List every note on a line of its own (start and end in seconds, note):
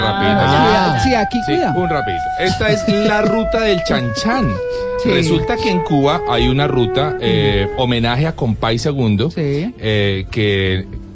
0.00 1.29 G5
1.29 2.60 F#5
2.60 3.91 E5
3.91 4.55 C#5
4.55 5.20 B4
5.24 5.87 A4
5.87 6.52 G#4
6.54 7.19 F#4
7.20 7.85 G#4